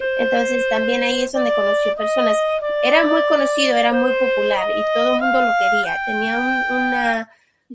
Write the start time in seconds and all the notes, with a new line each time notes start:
0.00 C5
1.33 D5
1.96 D#5
2.61 D5
3.90 C5
4.56 D#5
5.20 F5
5.85 G5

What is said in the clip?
Entonces también ahí es donde conoció personas. Era muy conocido, era muy popular y todo el mundo lo quería. Tenía una